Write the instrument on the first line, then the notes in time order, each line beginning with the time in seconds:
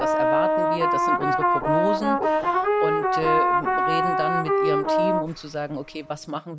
trombone
0.00 D#4
0.80 F4
1.21 F#4
1.41 F4
1.64 D#4
2.01 C#4
2.23 D#4
2.43 F4
2.54 F#4
2.64 G#4
3.02 F#4
3.23 F4
3.65 F#4
4.46 G4
4.85 D#4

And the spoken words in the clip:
das erwarten wir, das sind unsere Prognosen und äh, reden dann mit ihrem Team, um zu sagen, okay, was machen